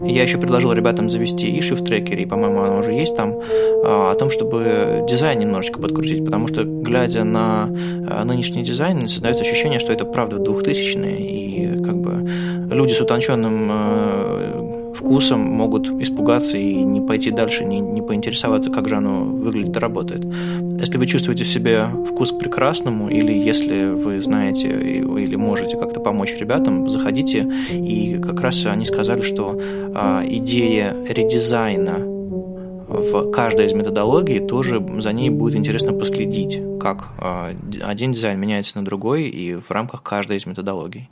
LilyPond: \new Staff \with { instrumentName = "tuba" } { \time 4/4 \tempo 4 = 52 f2 ais4 a4 | ais4 dis4 f2 | ais4 g4 f4 a4 | ais4 c'4 d'8 c'8 ais4 |
c'4 f2 f'4 | d'4 c'4 ais4 c'4 | f4 g4 c'8 b8 a8 g8 | fis8 gis8 a8 g8 fis8 d8 g4 | }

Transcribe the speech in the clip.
Я еще предложил ребятам завести issue в трекере, и, по-моему, оно уже есть там, а, о том, чтобы дизайн немножечко подкрутить, потому что, глядя на а, нынешний дизайн, создается ощущение, что это правда двухтысячные, и как бы люди с утонченным а, вкусом могут испугаться и не пойти дальше, не, не поинтересоваться, как же оно выглядит и работает. Если вы чувствуете в себе вкус к прекрасному, или если вы знаете или можете как-то помочь ребятам, заходите. И как раз они сказали, что идея редизайна в каждой из методологий тоже за ней будет интересно последить, как а, один дизайн меняется на другой и в рамках каждой из методологий.